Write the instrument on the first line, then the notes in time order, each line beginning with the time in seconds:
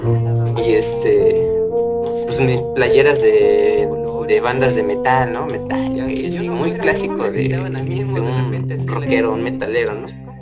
tuba
0.02 A#2
0.56 A#3
1.18 A3
1.70 A#3
2.83 A3
3.40 A#3
4.56 B3
5.69 C4
6.23 F3
6.80 G3
7.35 C3
9.05 C4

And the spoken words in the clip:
Y, este, pues mis playeras de, de, bandas de metal, ¿no? Metal, y así, muy clásico de, un rockero, un metalero, ¿no?